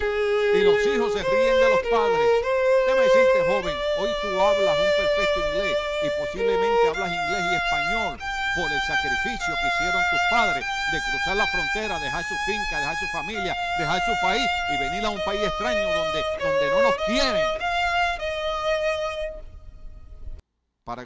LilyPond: \new Staff \with { instrumentName = "violin" } { \time 4/4 \tempo 4 = 99 gis'2 c''4 ais'4 | c''2 d''2~ | d''2~ d''8 ais'4 f''8~ | f''4. g''2 f''8~ |
f''4. g''2 gis''8~ | gis''2 f''2~ | f''4 dis''2 cis''4 | dis''4 f''4 dis''2 | }